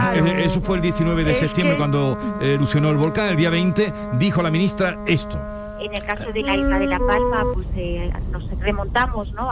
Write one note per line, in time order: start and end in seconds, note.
0.00 0.58 F#3
0.61 6.38 G#3
6.38 6.95 C#4
6.96 7.54 B3